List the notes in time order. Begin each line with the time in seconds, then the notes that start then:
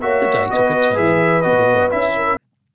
0.00 A#3 F#4 C#5 E5
0.50 B3 B4 D#5
0.94 E3 G#4 E5
1.41 B3 F#4 D#5
1.90 C#4 E4 E5
2.15 A#4